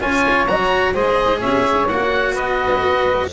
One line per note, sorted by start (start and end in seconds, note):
0.00 0.47 C#4
0.00 0.47 F4
0.00 0.92 C#5
0.00 0.47 G#5
0.47 0.94 F#3
0.47 0.94 F#4
0.47 0.93 A#5
0.92 1.39 G#3
0.92 1.87 G#4
0.92 1.39 C5
0.92 1.40 D#5
1.39 1.86 C#4
1.39 2.32 C#5
1.39 1.87 E5
1.88 2.34 A#3
1.88 3.28 F#4
1.88 2.35 F#5
2.32 3.28 B3
2.32 3.26 B4
2.32 3.28 D#5